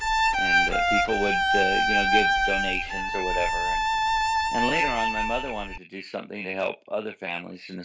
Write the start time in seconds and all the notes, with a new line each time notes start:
0.00 A5
0.33 G5
0.72 F5
1.07 G5
2.88 A5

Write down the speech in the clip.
and uh, people would uh, you know give donations or whatever. And and later on my mother wanted to do something to help other families in a